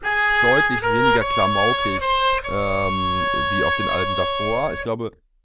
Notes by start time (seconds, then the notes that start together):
0.03 G#4
0.81 A#4
1.19 C#5
2.00 C5
2.43 C#5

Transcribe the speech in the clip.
deutlich weniger klamaukig ähm, wie auf den Alben davor. Ich glaube,